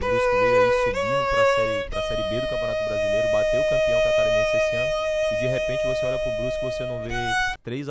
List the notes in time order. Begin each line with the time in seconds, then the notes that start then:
0.01 B4
0.93 C#5
1.92 D#5
7.09 F#5